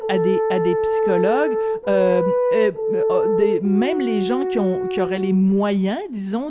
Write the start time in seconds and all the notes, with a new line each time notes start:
0.00 A4
1.83 B4
2.74 A4
3.63 F#4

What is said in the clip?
à, des à des psychologues, euh, euh des, même les gens qui ont qui auraient les moyens, disons,